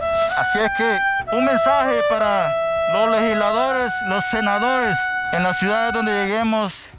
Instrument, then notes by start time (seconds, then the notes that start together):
clarinet
0.00 E5
0.29 F#5
0.62 G5
1.26 E5
1.85 D5
2.15 E5
3.67 F#5